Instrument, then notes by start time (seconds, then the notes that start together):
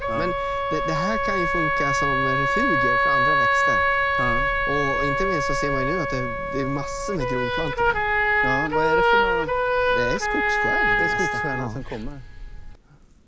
oboe
0.00 C#5
7.19 B4
7.76 A#4
7.93 G#4
8.70 A#4
9.47 B4
10.20 G#4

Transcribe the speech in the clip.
Ja. Men det, det här kan ju funka som refugier för andra växter. Ja. Och inte minst så ser man ju nu att det, det är massor med grodplantor här. ja, vad är det för något? Det är skogsstjärna Det är mesta. skogsstjärnan Ja. som kommer.